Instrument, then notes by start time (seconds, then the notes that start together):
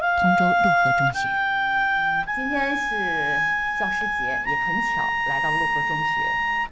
clarinet
0.00 F5
1.13 G5
2.26 G#5
4.45 A#5